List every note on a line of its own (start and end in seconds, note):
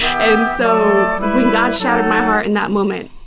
0.00 0.57 E3
0.00 0.59 B3
0.00 0.62 G4
0.00 0.58 E5
0.57 1.16 F#3
0.57 1.19 A3
0.57 1.21 A4
0.57 1.19 D5
1.16 1.76 G3
1.16 1.79 E4
1.16 1.79 B4
1.16 1.79 E5
1.79 2.39 F#3
1.79 2.39 D#4
1.79 2.39 A4
1.79 2.41 F#5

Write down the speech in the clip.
And so when God shattered my heart in that moment,